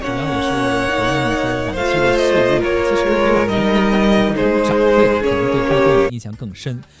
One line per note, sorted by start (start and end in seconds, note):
0.00 1.75 A#3
0.00 0.89 C#4
0.00 1.72 C#5
0.00 1.75 F#5
0.89 1.76 D#4
1.72 2.62 A3
1.72 3.50 F4
1.72 2.59 C5
1.72 2.17 F5
2.17 2.61 D#5
2.59 3.07 A#3
2.59 4.32 A#4
2.59 3.48 C#5
3.07 3.47 G#3
3.47 4.34 G3
3.47 5.21 D#4
3.47 4.35 D#5
4.36 5.23 G#3
4.36 5.66 G#4
4.36 5.23 C5
5.21 6.10 A#3
5.21 6.08 C#4
5.21 6.10 C#5
5.67 6.10 G4